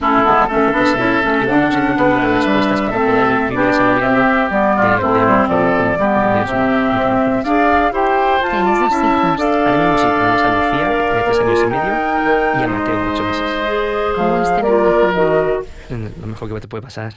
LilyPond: <<
  \new Staff \with { instrumentName = "flute" } { \time 4/4 \tempo 4 = 123 a'4 e''2 fis''4~ | fis''4 e''2~ e''16 d''8.~ | d''16 e''4 d''4 c''4 d''8.~ | d''4~ d''16 e''2 f''8.~ |
f''16 g''4 a''2 f''8.~ | f''2.~ f''16 gis''8. | g''2 dis''2~ | dis''4 f''4 d''4 dis''4 | }
  \new Staff \with { instrumentName = "oboe" } { \time 4/4 e'4 a'2. | b'2 a'4~ a'16 g'8.~ | g'4.~ g'16 f'8 e'4 a'8.~ | a'16 g'2. d''8.~ |
d''16 c''4. d''8 e''4 d''8.~ | d''1 | ais'2 c''2~ | c''2 ais'2 | }
  \new Staff \with { instrumentName = "clarinet" } { \time 4/4 cis'8 b8 cis'8 d'8 e'8 cis'8 d'4~ | d'2 c'4~ c'16 d'8.~ | d'16 c'4 b4 c'4.~ c'16~ | c'16 b4 c'2 gis'8.~ |
gis'16 g'4 f'4 e'4 a'8.~ | a'2~ a'16 ais'4~ ais'16 f'8 | dis'1 | gis'2 f'4 fis'4 | }
  \new Staff \with { instrumentName = "bassoon" } { \time 4/4 a8 gis8 a8 b8 cis'8 a8 d'8 cis'8 | b8 a8 g4 a4~ a16 b8.~ | b16 c'4 g4 a8 g8 f8.~ | f16 g4 c4 c'4 d'8.~ |
d'16 e'4 f'4 cis'4 d'8.~ | d'2. ais4 | dis'4 dis4 gis2~ | gis4 f4 ais4 dis4 | }
>>